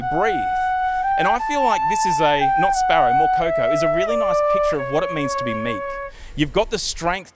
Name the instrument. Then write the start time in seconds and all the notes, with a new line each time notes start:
flute
0.00 F#5
1.02 G5
1.38 A5
2.40 G5
2.73 F#5
3.41 E5
4.07 D5
4.77 C#5